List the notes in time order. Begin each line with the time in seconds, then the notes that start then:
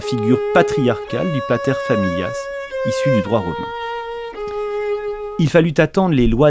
0.00 G#4
1.07 C#5
2.70 C5
3.24 A#4
4.34 G#4